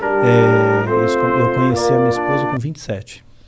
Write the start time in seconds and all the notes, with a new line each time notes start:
0.00 G3 D4 G4 A#4
0.82 A3 C4 F4 C5
1.70 A#3 D5
2.14 D4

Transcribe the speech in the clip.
é, eles eu conheci a minha esposa com 27,